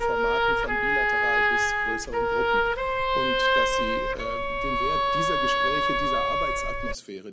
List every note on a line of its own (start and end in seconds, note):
0.00 0.67 A#4
0.67 2.06 G#4
2.12 2.76 A#4
2.76 4.15 C5
4.18 6.95 C#5